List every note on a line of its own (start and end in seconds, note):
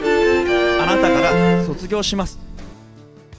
0.00 0.22 D4
0.00 0.87 F4
0.00 0.42 A4
0.00 0.45 A5
0.24 0.45 C4
0.45 0.84 A#3
0.45 0.87 D5
0.45 1.03 G5
0.84 1.25 C4
0.84 1.26 E4
0.84 1.70 C5
1.03 1.66 F5
1.26 1.73 F3
1.26 1.67 A4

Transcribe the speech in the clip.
あなたから卒業します。